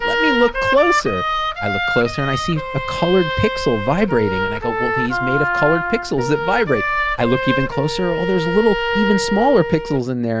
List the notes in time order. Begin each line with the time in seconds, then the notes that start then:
0.00 A#4
0.54 C5
0.76 D5
1.04 D#5
1.55 F5
2.04 D#5
2.56 C5
4.08 A#4
4.61 A4
5.09 F4
6.17 A#4
6.66 D5
7.18 C5
7.70 A#4